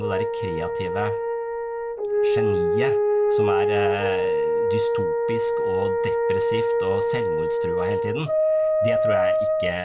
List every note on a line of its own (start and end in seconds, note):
0.00 1.98 A#4
1.98 3.98 G#4
4.00 8.25 A#4
8.25 9.75 D#5